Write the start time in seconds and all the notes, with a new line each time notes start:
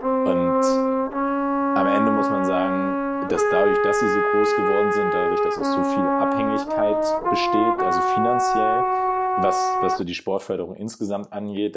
0.00 C4
1.11 C#4
3.36 G#4
5.59 C#4
6.66 D#4
7.24 F4
7.77 F#4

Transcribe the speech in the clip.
und am Ende muss man sagen, dass dadurch, dass sie so groß geworden sind, dadurch, dass auch so viel Abhängigkeit besteht, also finanziell, was, was so die Sportförderung insgesamt angeht.